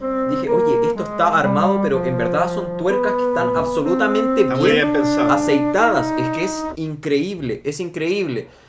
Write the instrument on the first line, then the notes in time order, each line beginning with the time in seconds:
bassoon
0.00 C4
0.46 A#3
0.94 G#3
1.41 G3
1.92 F3
2.86 B3
3.82 C4
4.79 D4
5.78 D#4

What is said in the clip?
dije, oye, esto está armado, pero en verdad son tuercas que están absolutamente Está bien bien aceitadas. Es que es increíble, es increíble.